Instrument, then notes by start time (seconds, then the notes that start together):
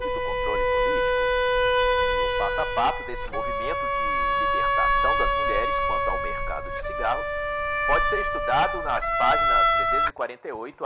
oboe
0.00 B4
3.32 C#5
6.83 D5
9.00 E5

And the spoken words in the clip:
e do controle político. E o passo a passo desse movimento de libertação das mulheres quanto ao mercado de cigarros pode ser estudado nas páginas 348